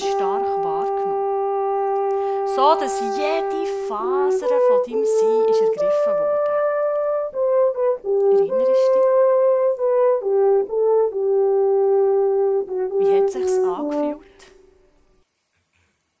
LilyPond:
\new Staff \with { instrumentName = "horn" } { \time 4/4 \tempo 4 = 135 g'1~ | g'1~ | g'4 fis'4 b'4 a'4~ | a'4 d''2.~ |
d''8 c''4 b'8 g'4 c''4~ | c''2 b'4 g'4 | a'4 g'2.~ | g'8 fis'8 g'4 fis'4 d'4 | }